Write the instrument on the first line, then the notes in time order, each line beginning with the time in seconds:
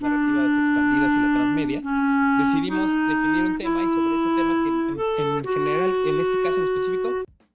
clarinet
0.00 D4
1.82 C#4
2.67 D#4
3.62 E4
4.95 A4
5.43 F#4